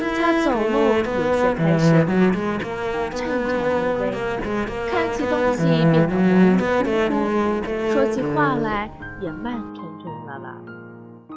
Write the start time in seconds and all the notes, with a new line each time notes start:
0.00 E4
0.52 A3
1.04 B3
1.58 E3
2.07 F#3
2.33 G#3
2.62 A#3
3.12 B3
4.12 A#3
4.44 G#3
4.67 A#3
5.19 B3
5.58 E3
6.08 F#3
6.59 B3
6.85 A3
7.11 G#3
7.65 A3
8.17 D3